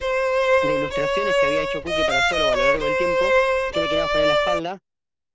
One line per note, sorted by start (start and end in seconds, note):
0.00 0.90 C5
0.90 1.82 C#5
1.87 2.10 D#5
2.10 2.31 F5
2.31 2.54 D#5
2.54 2.77 C#5
2.80 3.72 C5
3.72 4.60 D5